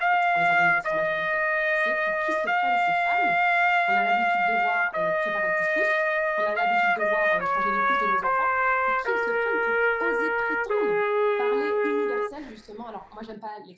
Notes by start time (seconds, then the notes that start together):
0.00 F5
0.84 D#5
2.46 F5
4.93 D#5
6.56 F5
6.98 D#5
7.40 C#5
8.23 C5
9.05 A#4
10.68 G#4